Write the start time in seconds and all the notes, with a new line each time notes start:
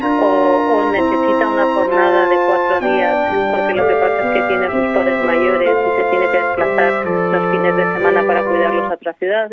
0.00 D4 F4 A#4 A#5
0.95 C4 E4 C5
1.87 F4 A5
2.80 B3 D4 D5 G5
3.30 G3
3.75 A3 G4 F5
4.22 B3
4.67 C4 C5 E5
5.19 B3
5.63 A3 F4 F5
6.57 G3 G4 E5
7.04 F3 A4 D5
7.98 G3 G4 B4
8.45 F4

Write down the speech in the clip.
o, o necesita una jornada de cuatro días porque lo que pasa es que tiene a sus padres mayores y se tiene que desplazar los fines de semana para cuidarlos a otra ciudad.